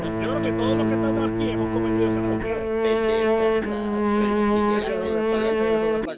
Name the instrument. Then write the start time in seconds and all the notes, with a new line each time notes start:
cello
0.00 A2
2.42 A3
3.64 G#3
4.83 A3